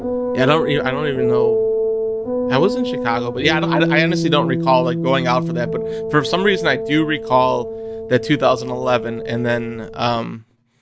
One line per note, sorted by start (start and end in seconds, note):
0.00 1.13 B3
1.14 2.25 A3
2.25 3.38 B3
3.41 5.63 E3
5.63 10.16 A3